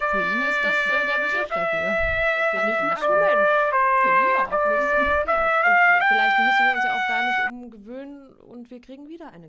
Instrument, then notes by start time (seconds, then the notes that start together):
trumpet
0.00 D5
1.50 E5
3.00 D5
3.71 C5
4.51 D5
5.26 E5
5.63 F5
6.00 G5
6.74 F#5